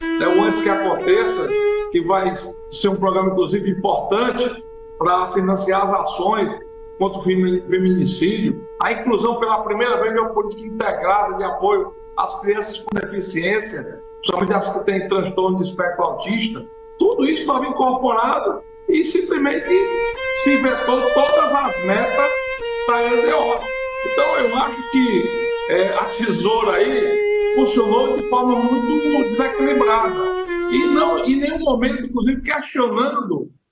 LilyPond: \new Staff \with { instrumentName = "violin" } { \time 4/4 \tempo 4 = 61 e'4 fis'8 gis'8 a'2~ | a'1~ | a'1~ | a'1~ |
a'1 | ais'8 c''8 d''4 c''4 ais'4 | c''4 ais'2 gis'4~ | gis'4 ais'4 gis'8 fis'8 f'4 | }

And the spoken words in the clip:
né, o antes que aconteça, que vai ser um programa, inclusive, importante para financiar as ações contra o feminicídio, a inclusão pela primeira vez de uma política integrada de apoio às crianças com deficiência, principalmente as que têm transtorno de espectro autista, tudo isso estava incorporado e simplesmente se vetou todas as metas para a LDO. Então, eu acho que é, a tesoura aí funcionou de forma muito desequilibrada. E não em nenhum momento, inclusive, questionando